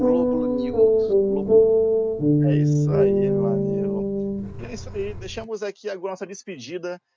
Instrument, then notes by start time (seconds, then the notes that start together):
tuba
0.00 B3
0.73 A3
1.08 G3
1.47 A3
2.19 D3
2.92 G3